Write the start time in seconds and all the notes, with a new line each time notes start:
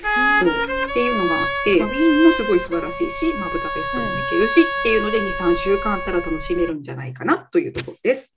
0.03 G#4
0.45 A#4
0.67 C5
0.87 C#5
1.77 C5
2.70 C#5